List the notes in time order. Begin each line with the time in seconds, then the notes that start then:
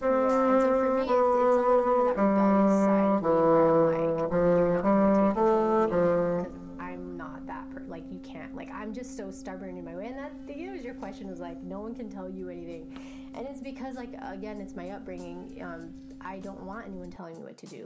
0.01 C4
1.06 B3
2.15 G3
3.21 E3
4.30 F3
4.82 G3
5.34 A3
5.90 F3
6.42 C4